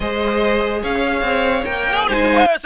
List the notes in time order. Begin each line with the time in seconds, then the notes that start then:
0.00 G#3 G#4 C5 D#5
0.81 C#4 C#5 F5
1.21 C4
1.64 A#3 A#4 G5
2.06 G#3 D#4 C5 G#5